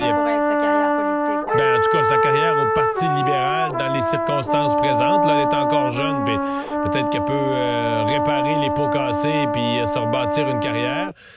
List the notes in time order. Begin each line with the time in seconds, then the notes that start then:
0.00 D4
1.49 A4
2.95 F#4
3.72 E4
4.45 D4
5.93 C#4
6.69 D4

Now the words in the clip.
A- pour elle, sa carrière politique. Ouais. ben, en tout cas, sa carrière au Parti libéral, dans les circonstances présentes, là, elle est encore jeune, puis peut-être qu'elle peut euh, réparer les pots cassés puis euh, se rebâtir une carrière.